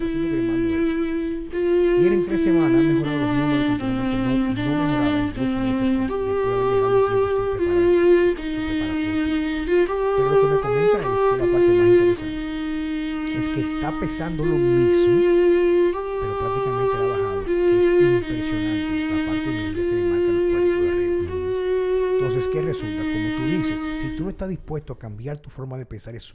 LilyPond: \new Staff \with { instrumentName = "viola" } { \time 4/4 \tempo 4 = 79 e'2 f'4 e'4 | d'4 c'4 d'4 c'4 | g'2 f'4 dis'4~ | dis'8. f'16 g'4 gis'8 g'8 f'4 |
dis'2. f'4~ | f'4 g'2 f'4 | dis'2 f'2 | fis'2 dis'2 | }